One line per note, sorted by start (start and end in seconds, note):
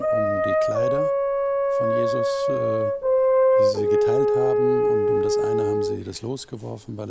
0.00 0.74 D#5
0.74 2.99 C#5
3.01 3.74 C5
3.74 5.99 G#4